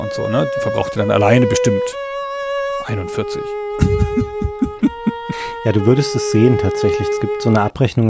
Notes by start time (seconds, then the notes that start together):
0.00 C#5
0.96 B4
1.91 C#5
2.86 G#4
4.83 A#4
5.78 G#4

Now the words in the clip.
und so, ne? Die verbrauchte dann alleine bestimmt 41. Ja, du würdest es sehen tatsächlich. Es gibt so eine Abrechnung